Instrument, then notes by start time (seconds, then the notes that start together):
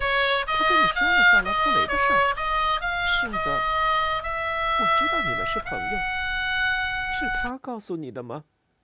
oboe
0.00 C#5
0.47 D#5
0.95 F5
1.44 D#5
1.87 C#5
2.36 D#5
2.80 F5
3.32 D#5
4.22 E5
5.65 F#5